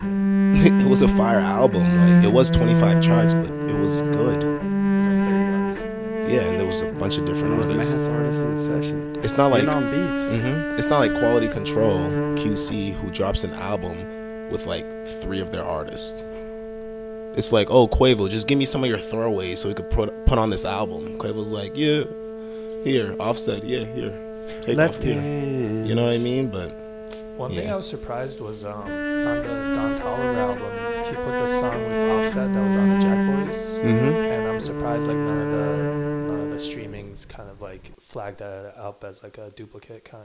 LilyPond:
\new Staff \with { instrumentName = "cello" } { \time 4/4 \tempo 4 = 52 g4. f8 e4 d4 | g4 a4 d2 | cis'4 d'4 d4 a4~ | a1~ |
a1~ | a1~ | a4 d'8 cis'8 b8 ais8 b8 a8 | g4 a4 d2 | }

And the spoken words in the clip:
Yeah, it was a fire album. Like it was 25 tracks, but it was good. there's like thirty artists on there. Yeah, and there was a bunch of And different there was artists. mass artists in the session. It's not like and on beats. hmm It's not like Quality Control QC who drops an album with like three of their artists. It's like, oh Quavo, just give me some of your throwaways so we could put put on this album. Quavo's like, yeah, here, Offset, yeah, here, take Left off here. You know what I mean? But One thing I was surprised was um, on the Don Toliver album, he put the song with Offset that was on the JackBoys, mm-hmm. and I'm surprised like none of the none of the streamings kind of like flagged that up as like a duplicate kind